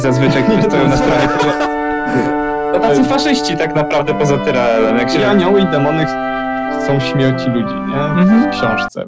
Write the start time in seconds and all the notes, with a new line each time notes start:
0.00 C#4 E4 A4 E5
0.65 D4 F#5
1.96 D3
4.03 G3 B4 F5
4.38 E5
4.70 C3 C4 G4
6.65 D3
6.96 E3
7.30 F3
7.60 G3 D5
7.92 D4
8.25 G2 B3 G4
8.57 F4